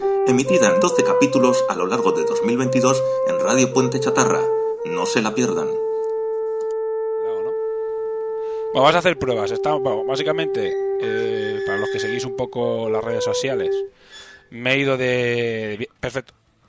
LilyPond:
\new Staff \with { instrumentName = "horn" } { \time 4/4 \tempo 4 = 138 g'4 c''4 b'4 c''4 | ais'2 c''2~ | c''8 ais'8 a'2 ais'4 | a'1~ |
a'1~ | a'4 g'2.~ | g'1~ | g'4 c''8 a'8 b'4 g'4 | }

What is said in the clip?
emitida en 12 capítulos a lo largo de 2022 en Radio Puente Chatarra. No se la pierdan. Vamos a hacer pruebas. Estamos, bueno, básicamente, eh, para los que seguís un poco las redes sociales, me he ido de, perfecto,